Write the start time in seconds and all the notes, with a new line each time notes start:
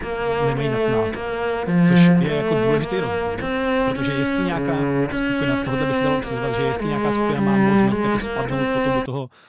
0.02 A#3
0.56 A3
1.14 A#3
1.66 F3
2.27 A3
2.81 A#3
3.41 C4
3.95 C#4
4.53 C#3
5.11 C#4
5.66 C4
6.23 A#3
6.79 G#3
7.36 G3
7.91 G#3
8.20 A#3
8.49 C4